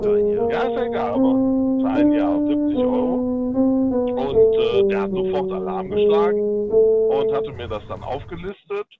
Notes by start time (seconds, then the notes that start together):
0.00 G#3
0.37 A#3
1.14 C4
1.94 D4
2.75 B3
3.54 C4
3.90 B3
4.32 A3
4.72 G3
5.10 F#3
5.90 G#3
6.70 A3